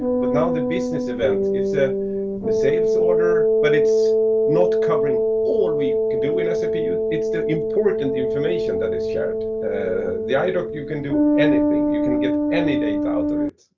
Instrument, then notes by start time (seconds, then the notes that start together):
tuba
0.00 B3
1.21 G3
2.43 A3
11.09 D4